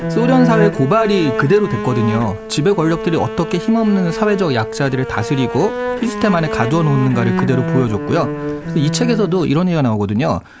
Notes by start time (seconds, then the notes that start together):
0.00 E3
0.73 A3
1.46 G#3
2.23 A3
4.87 A#3
5.60 B3
6.03 G#3
6.38 A3
6.72 G#3
7.12 F#3
7.49 E3
7.86 D3
8.64 E3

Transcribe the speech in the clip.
소련 사회 고발이 그대로 됐거든요. 지배 권력들이 어떻게 힘없는 사회적 약자들을 다스리고 시스템 안에 가두어 놓는가를 그대로 보여줬고요. 그래서 이 책에서도 이런 얘기가 나오거든요.